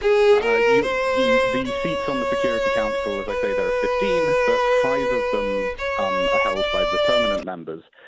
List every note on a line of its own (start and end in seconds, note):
0.01 0.41 G#4
0.41 0.82 A#4
0.82 1.64 C5
1.65 3.28 C#5
3.28 5.74 B4
5.78 6.56 C#5
6.56 7.38 D5